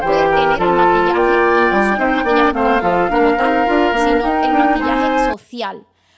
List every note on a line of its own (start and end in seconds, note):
0.00 0.58 E3
0.00 0.57 G4
0.00 0.28 C5
0.00 0.57 G5
0.31 0.58 A#4
0.57 1.14 F3
0.57 1.96 F4
0.57 1.14 A4
0.57 1.16 A5
1.14 1.70 A#3
1.14 1.98 D5
1.14 2.53 G5
1.71 1.97 G3
1.96 2.24 C4
1.96 2.24 D#4
1.96 2.24 C5
2.24 2.52 A#3
2.24 2.52 D4
2.24 2.52 D5
2.52 2.81 A3
2.52 2.80 C4
2.52 2.82 C5
2.52 4.21 F5
2.81 3.10 F3
2.81 3.08 F4
2.81 3.10 A4
3.08 3.37 A#3
3.08 3.36 D4
3.08 4.78 A#4
3.37 3.65 C4
3.37 3.65 D#4
3.65 3.91 D4
3.65 3.93 F4
3.91 4.19 A#3
3.91 4.21 D4
4.21 5.33 D#4
4.21 4.51 D#4
4.21 4.78 G5
4.51 4.79 D4
4.79 5.34 C4
4.79 5.34 C5
4.79 5.34 G#5